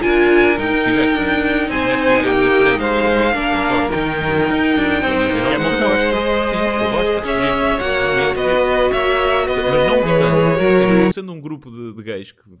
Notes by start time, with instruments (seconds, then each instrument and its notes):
0.00 cello D4, viola F4, violin A#4 G#5
0.58 viola D#4, cello D#4, violin G5
1.13 cello D4
1.68 cello C4, violin C5 G#5
2.23 cello A#3, violin G4 G5
2.78 cello G#3, violin C5 F5
3.33 cello A#3, viola D4, violin A#4
3.90 cello D#3, viola D#4, violin G5
4.50 cello D#4
4.76 cello D4
5.01 cello C4, violin C5
5.30 cello A#3
5.56 cello G#3, violin F#5
6.12 viola G#4, violin D#5
7.23 cello C#4, violin C#5 E5
7.79 cello A#3, viola F#4, violin F#5
8.35 cello B3, violin B4 D#5
8.91 cello A#3, violin C#5 E5
9.46 cello B3, violin B4 D#5
10.01 cello E3, viola G#4, violin C#5
10.56 cello F#3, viola F#4, violin A#4
10.88 viola E4